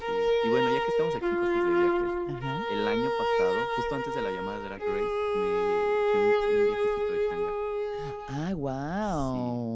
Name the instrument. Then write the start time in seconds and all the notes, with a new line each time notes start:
violin
0.00 A#4
1.20 F4
2.39 A#4
4.77 G#4